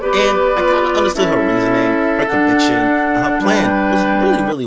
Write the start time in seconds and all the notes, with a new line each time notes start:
0.00 B3 G4 B4 D5
0.56 F4
1.14 C#4 E4 A4 E5
2.27 D4 F#5
3.39 G3 B4 G5